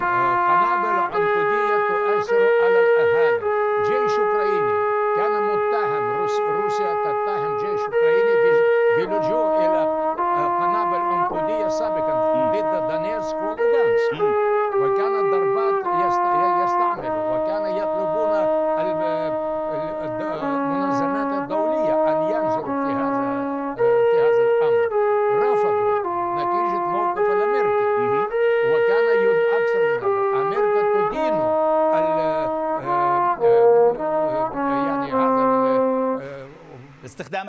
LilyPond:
\new Staff \with { instrumentName = "trombone" } { \time 4/4 \tempo 4 = 53 f'4 gis'4 ais'4 gis'4~ | gis'2. ais'4 | dis'4 f'4 dis'2 | ais'8 gis'8 g'4 f'4 dis'4~ |
dis'2 cis'4 dis'4 | cis'4 ais'4 gis'4 f'4 | gis'4 ais'4. g'8 gis'8 dis'8~ | dis'4 f'8 ais8 dis'8 cis'8 c'4 | }